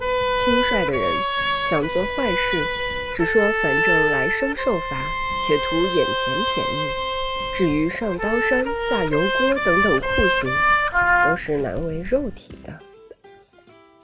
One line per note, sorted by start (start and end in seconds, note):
0.00 0.91 B4
0.92 1.81 C#5
1.81 3.18 B4
3.19 4.55 A4
4.57 8.17 C5
8.17 8.63 A4
8.65 9.10 A#4
9.11 9.55 C5
9.55 10.00 D5
10.01 10.45 C5
10.45 10.90 D5
10.92 11.38 F4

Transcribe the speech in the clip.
轻率的人想做坏事，只说反正来生受罚，且图眼前便宜。至于上刀山下油锅等等酷刑，都是难为肉体的。